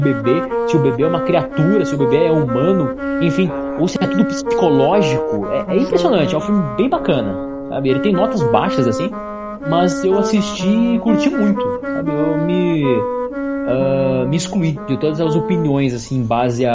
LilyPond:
\new Staff \with { instrumentName = "bassoon" } { \time 4/4 \tempo 4 = 122 cis'8 c'8 ais4 c'4 cis'4 | ais4 c'4 cis'4 cis4 | cis'4 ais4 dis4 gis8 fis8 | f8 fis8 gis4 cis2 |
cis'8 c'8 ais8 c'4 gis4 cis'8~ | cis'8 a8 gis8 fis4 d'8 cis'8 b8 | cis'8 d'4. b4 cis'4 | fis2 gis4 a4 | }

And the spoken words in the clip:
bebê, se o bebê é uma criatura, se o bebê é humano, enfim, Caraca. ou se é tudo psicológico. É, é, impressionante, é um filme bem bacana, sabe? Ele tem notas baixas assim, mas eu assisti e curti muito, sabe? Eu me uh, me excluí de todas as opiniões assim, em base a